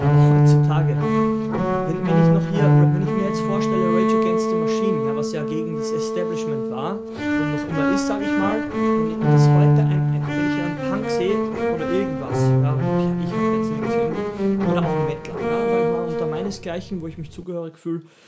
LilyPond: \new Staff \with { instrumentName = "double bass" } { \time 4/4 \tempo 4 = 117 d2 a4 fis4 | e4 d4 a2~ | a1~ | a2 d'4 cis'4 |
d'4 a4 d2 | d'4 c'8 ais8 a8 ais8 c'4 | c4 f4 a4 ais8 gis8 | g8 f8 dis4 ais2 | }